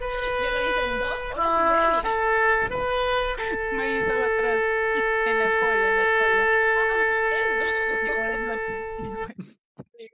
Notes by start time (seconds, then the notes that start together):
0.00 B4
1.36 E4
2.03 A4
2.70 B4
3.37 A4